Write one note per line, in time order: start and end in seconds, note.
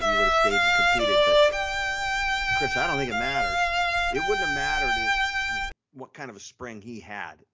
0.00 0.50 E5
0.50 0.99 F5
0.99 1.51 D5
1.52 3.09 G5
3.11 4.14 F5
4.14 5.71 G5